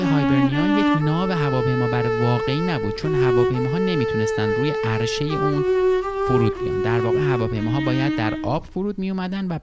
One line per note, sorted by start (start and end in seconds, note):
0.00 0.50 C#4
0.51 1.00 D4
1.00 3.02 A4
3.03 3.53 F#4
3.54 5.29 A4
5.29 5.52 G4
5.52 6.03 F#4
6.03 6.53 G4
6.56 7.55 F#4
7.55 8.56 D#4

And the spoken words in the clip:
هایبرنیا یک ناو هواپیما بر واقعی نبود چون هواپیماها نمی‌تونستن روی عرشه اون فرود بیان. در واقع هواپیماها باید در آب فرود می اومدن و